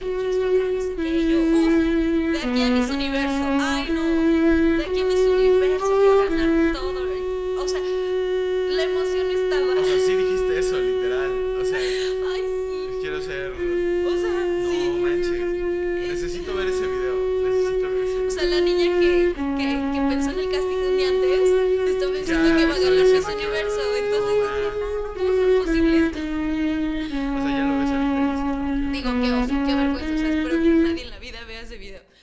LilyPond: \new Staff \with { instrumentName = "viola" } { \time 4/4 \tempo 4 = 62 fis'4 e'4. b8 cis'4 | e'4 fis'4 g'8 e'8 fis'4~ | fis'1~ | fis'2 f'2~ |
f'4 fis'2 f'4 | cis'4 fis'2 e'8 fis'8 | gis'2 fis'8 e'8 dis'4 | cis'2 b8 cis'8 dis'8 e'8 | }